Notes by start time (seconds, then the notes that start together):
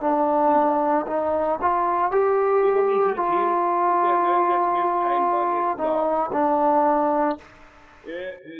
0.00 D4
1.06 D#4
1.61 F4
2.11 G4
3.16 F4
5.78 D#4
6.32 D4